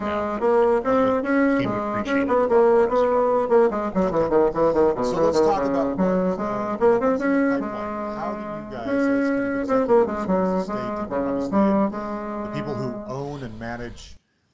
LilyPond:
\new Staff \with { instrumentName = "bassoon" } { \time 4/4 \tempo 4 = 146 gis4 ais4 c'4 cis'4 | gis4 cis'8 b8 ais4 b4~ | b8 ais8 gis8 fis8 e8 dis8 e8 dis8 | b,8 e8 dis8 cis4 fis4 gis8~ |
gis8 ais8 c'8 cis'4 gis4.~ | gis4. cis'2 c'8 | ais8 gis8 fis4 gis4 cis4 | g4 gis2. | }